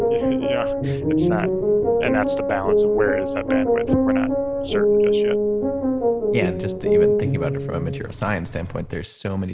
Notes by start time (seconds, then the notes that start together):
0.00 A#3
0.20 C4
0.41 C#4
0.81 C#3
1.03 D#3
1.20 F3
1.41 F#3
1.61 G#3
1.84 A#3
2.06 C4
2.22 C#4
2.65 G#3
3.05 C#4
3.47 C4
3.65 A#3
3.88 C4
4.28 C#4
4.71 G#3
5.62 C#4
5.81 C4
6.01 A#3
6.20 G#3
6.39 F#3
6.84 G#3
7.22 C#3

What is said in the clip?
you know, it's not, and that's the balance of where is that bandwidth. We're not certain just yet. Yeah, and just even thinking about it from a material science standpoint, there's so many